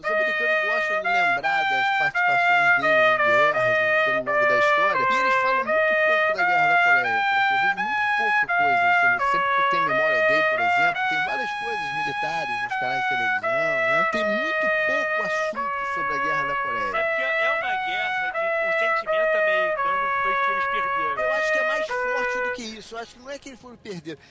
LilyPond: \new Staff \with { instrumentName = "trumpet" } { \time 4/4 \tempo 4 = 85 dis''4. f''8 g''4 f''4 | dis''8 d''8 dis''4 d''4 c''4 | dis''4 f''4 g''4 gis''4 | f''4 cis''4 dis''4 f''8 fis''8 |
gis''2 fis''4 e''4 | dis''2 cis''2 | e''4 fis''4 e''4 dis''4 | cis''2 dis''4 b'4 | }